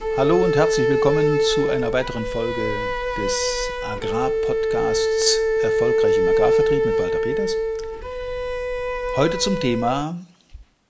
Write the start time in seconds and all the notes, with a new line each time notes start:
0.00 A4
2.00 B4
4.00 A4
8.01 B4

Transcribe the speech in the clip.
hallo und herzlich willkommen zu einer weiteren Folge des Agrarpodcasts Erfolgreich im Agrarvertrieb mit Walter Peters. Heute zum Thema,